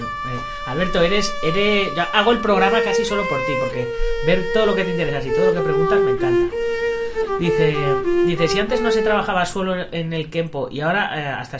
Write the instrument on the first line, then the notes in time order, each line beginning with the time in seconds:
viola
0.00 D5
2.52 A#4
3.09 C5
3.72 A#4
5.27 A4
5.56 G4
6.18 F4
6.51 A#4
7.14 A4
7.27 G4
7.44 A4
7.73 G4
8.04 F4
8.36 G4
8.68 A4